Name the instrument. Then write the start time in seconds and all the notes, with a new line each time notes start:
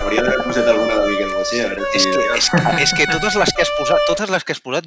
violin
0.00 D5
1.78 C#5
2.42 F#5
3.55 D5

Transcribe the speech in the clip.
Hauria d'haver posat alguna de Miquel Bosé, a veure És si... que, és, que- és que totes les que has posat, totes les que has posat